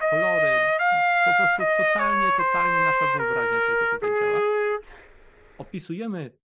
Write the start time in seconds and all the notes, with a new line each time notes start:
0.00 D#5
0.79 F5
1.59 D#5
1.98 C#5
2.38 C5
3.19 A#4
4.01 G#4